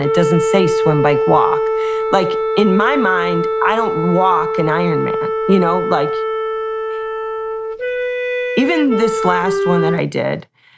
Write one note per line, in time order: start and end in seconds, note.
0.00 7.78 A4
7.78 8.88 B4
8.88 9.43 A4
9.43 9.98 G4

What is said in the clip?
It doesn't say swim, bike, walk. Like in my mind, I don't walk an Ironman, you know, like even this last one that I did,